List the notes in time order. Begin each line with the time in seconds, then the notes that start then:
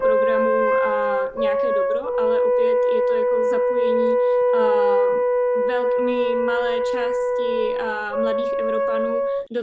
0.00 C5
1.35 C#5
2.03 B4
8.10 C#5